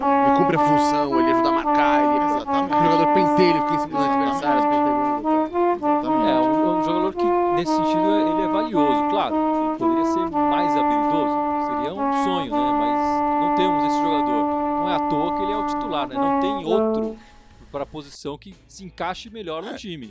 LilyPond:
\new Staff \with { instrumentName = "saxophone" } { \time 4/4 \tempo 4 = 112 cis'4 d'4 e'4 d'4~ | d'8 cis'8 d'2~ d'16 cis'8.~ | cis'16 d'4. dis'8 f'8 d'8 dis'8.~ | dis'4~ dis'16 f'4 dis'4.~ dis'16~ |
dis'16 d'4 dis'4 e'4 d'8.~ | d'2~ d'16 cis'4 d'8.~ | d'1~ | d'2 cis'4 a4 | }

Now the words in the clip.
ele cumpre a função, ele ajuda a marcar, ele é Exatamente. aquele jogador pentelho, fica em cima dos adversários, pentelhando e tal. Exatamente. É, um, é um jogador que, nesse sentido, é- ele é valioso. Claro, ele poderia ser mais habilidoso. Seria um sonho, né? Mas não temos esse jogador. Não é à toa que ele é o titular, né? Não tem outro para a posição que se encaixe melhor no É, time.